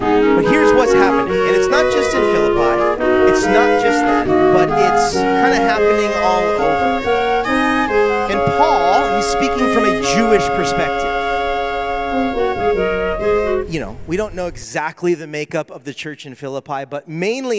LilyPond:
<<
  \new Staff \with { instrumentName = "flute" } { \time 4/4 \tempo 4 = 141 gis'8 ais'8 b'4 cis''2 | dis''2 d''4 dis''4 | f''2 dis''4 f''4 | fis''4 f''8 dis''2 f''8~ |
f''8 fis''4 gis''4. fis''8 f''8~ | f''2~ f''8 dis''4 f''8~ | f''1~ | f''4 fis''8 f''8 dis''2 | }
  \new Staff \with { instrumentName = "viola" } { \time 4/4 dis'4 gis'4 fis'8 gis'8 ais'4 | b'2 ais'8 gis'8 fis'4 | b'4 ais'8 gis'8 fis'4 gis'4 | ais'4. c''2 cis''8~ |
cis''4. dis''4 c''4 cis''8~ | cis''2~ cis''8 dis''4 cis''8~ | cis''1~ | cis''2. c''4 | }
  \new Staff \with { instrumentName = "clarinet" } { \time 4/4 b8 cis'8 dis'4 cis'4 fis'4~ | fis'4 f'2 dis'4~ | dis'4 d'4 ais4 b4 | cis'4. gis'2~ gis'8~ |
gis'8 ais'4 dis'4 gis'4.~ | gis'1~ | gis'1~ | gis'4 fis'8 gis'8 ais'4 gis'8 fis'8 | }
  \new Staff \with { instrumentName = "tuba" } { \time 4/4 gis2 ais4 fis4 | b8 ais8 gis4 ais4 b8 ais8 | gis4 ais4 dis4 gis4 | fis4. gis2 cis'8 |
c'8 ais4 c'4 gis4 cis'8~ | cis'2~ cis'8 c'4 cis'8~ | cis'1~ | cis'8 c'8 ais8 gis8 fis4 gis4 | }
>>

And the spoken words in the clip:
But here's what's happening. And it's not just in Philippi, it's not just then, but it's kind of happening all over. And Paul, he's speaking from a Jewish perspective you know, we don't know exactly the makeup of the church in Philippi, but mainly